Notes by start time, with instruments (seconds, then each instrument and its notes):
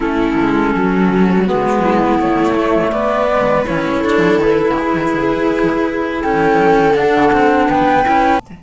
0.00 cello A3, clarinet C#4, viola E4, flute A4
0.40 cello G#3
0.74 cello F#3, viola F#4
1.46 cello G#3, clarinet B3, flute B4
1.82 viola E4
2.18 cello A3, flute C#5
2.55 clarinet A3
2.91 cello B3, viola B4, flute D5
3.30 clarinet G#3
3.64 cello C#4, clarinet E4, flute C#5
4.00 cello D4, viola A4
4.40 cello E4, flute B4
4.78 viola G#4
6.22 cello C#4, viola A4, flute G5
6.94 cello D4, clarinet D4, flute F#5
7.32 cello C4
7.68 cello B3, viola B4, flute G5
8.03 cello C#4, clarinet E4